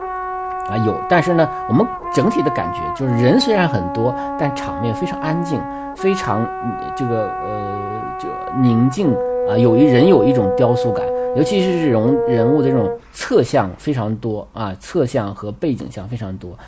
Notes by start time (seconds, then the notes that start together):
0.00 F#4
2.02 F4
3.01 C#4
5.98 F#4
9.00 B3
11.99 A#3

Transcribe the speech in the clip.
啊，有。但是呢，我们整体的感觉就是人虽然很多，但场面非常安静，非常这个呃就宁静啊，有一人有一种雕塑感，尤其是这种人物的这种。侧像非常多啊，侧像和背景像非常多。